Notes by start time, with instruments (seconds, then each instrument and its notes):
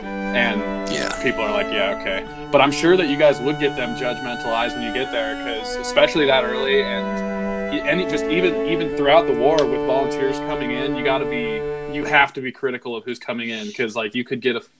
0.00 cello G3, viola D4, violin B4 G5
0.57 violin E5
1.15 cello A3, viola C#4, violin A4
2.23 cello D3, viola D4, violin F#5
4.45 cello D4
5.05 cello C#4
5.56 cello B3, violin B4
6.15 cello A3
6.67 cello G3, violin E5
7.78 cello A3, viola C#4, violin A4
8.91 cello D3, viola D4, violin F#5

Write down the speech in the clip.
and Yeah. people are like, yeah, okay. But I'm sure that you guys would get them judgmental eyes when you get there, because especially that early, and any just even even throughout the war with volunteers coming in, you got to be you have to be critical of who's coming in, because like you could get a